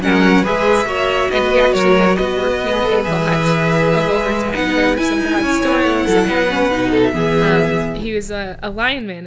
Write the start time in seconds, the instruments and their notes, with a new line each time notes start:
0.00 cello F#3, viola C#4, violin A#4 F#5
0.42 cello G#3, viola G#4, violin B4 E5
0.85 cello A#3, viola F#4, violin C#5
1.30 cello B3, violin B4 D#5
1.72 cello F#3, violin A#4 C#5
2.15 cello B3, violin B4 D#5
2.72 viola G#4
2.83 viola A4
3.03 cello E3, viola G#4, violin E5
4.09 cello G#3
4.53 cello B3, viola D#4, violin F#5
4.96 viola E4, cello E4, violin G#5
5.18 cello D#4
5.40 cello C#4, violin C#5
5.64 cello B3
5.83 cello A3, violin F#5
6.05 cello F#3, violin A4
6.28 cello B3, violin B4
6.49 viola C#4
6.69 cello B2, viola D#4
6.90 violin A4
7.03 violin E5
7.12 cello E3, viola B3, violin G#4